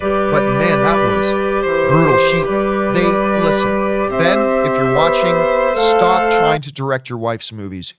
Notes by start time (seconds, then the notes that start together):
0.00 G3 G4 B4 D5
1.62 E3 C5
2.44 G3 B4 D5
4.09 C4 C5 E5
4.93 B3
5.73 A3 A4 F5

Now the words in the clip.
But man, that was brutal. She, they, listen, Ben, if you're watching, stop trying to direct your wife's movies.